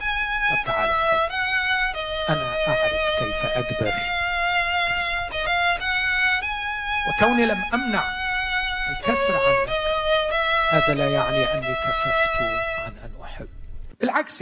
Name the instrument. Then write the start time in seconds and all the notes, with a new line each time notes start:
violin
0.00 G#5
0.66 E5
1.29 F#5
1.93 D#5
3.84 F5
5.31 D#5
5.46 F5
5.80 F#5
6.42 G#5
7.73 F#5
9.02 C#5
9.67 D#5
10.30 E5
10.95 D#5
11.62 E5